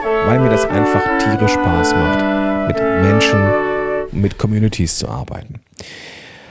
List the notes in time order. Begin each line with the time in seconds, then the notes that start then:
0.00 A3 A4 C#5 E5
0.37 G4 B4
0.67 D4 F#4 A4 F#5
1.04 C#4 E4
1.37 B3 D4 B4
1.70 A3
2.04 G3 E5
2.73 A3 C#4 A4
3.05 D5
3.37 D3 F#4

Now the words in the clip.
weil mir das einfach tierisch Spaß macht, mit Menschen, mit Communities zu arbeiten.